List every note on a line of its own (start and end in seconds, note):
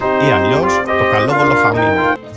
0.00 1.32 C4
0.00 0.62 D#4
0.00 0.85 G4
0.00 0.65 C5
0.62 0.83 F4
0.62 0.85 D5
0.85 1.29 G4
0.85 1.29 C5
0.85 1.29 D#5
1.29 1.74 D4
1.29 1.72 F4
1.29 2.16 A#4
1.29 1.74 F5
1.73 1.95 D#4
1.73 2.16 D#4
1.73 2.16 G5
1.96 2.16 F4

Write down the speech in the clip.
ή αλλιώς το καλόβολο Χαμίνι,